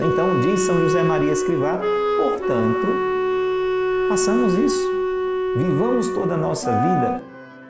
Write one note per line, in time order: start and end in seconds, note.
0.00 1.78 F#4
1.78 2.38 G#4
2.39 6.59 F#4
6.59 7.19 B3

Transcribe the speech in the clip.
Então, diz São José Maria Escrivá, portanto, façamos isso. Vivamos toda a nossa vida